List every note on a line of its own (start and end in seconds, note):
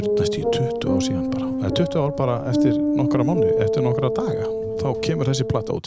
0.00 0.41 G#3
0.43 0.84 A#3
0.85 1.67 C4
1.69 2.50 C#4
2.50 3.33 D4
3.33 5.77 A3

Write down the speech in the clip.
er næstu í 20 ár síðan bara. Eða 20 ár bara eftir nokkra mánu eftir nokkra daga, þá kemur þessi platta út